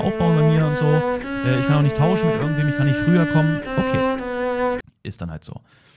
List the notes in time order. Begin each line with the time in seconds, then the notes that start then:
0.00 A3
0.60 B3
1.23 C#4
1.81 A3
2.42 D4
3.65 C4
4.19 B3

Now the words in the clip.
aufbauen bei mir und so. Äh, ich kann auch nicht tauschen mit irgendwem, ich kann nicht früher kommen. Okay, ist dann halt so.